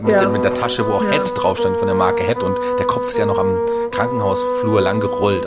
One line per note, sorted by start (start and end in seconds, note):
0.03 0.76 B2
0.76 1.54 B3
1.56 2.33 A#3
2.33 3.11 B3
3.12 3.90 A#3
3.90 5.45 B3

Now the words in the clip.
Mit, ja, mit der Tasche, wo auch ja. Head drauf stand von der Marke Head und der Kopf ist ja noch am Krankenhausflur lang gerollt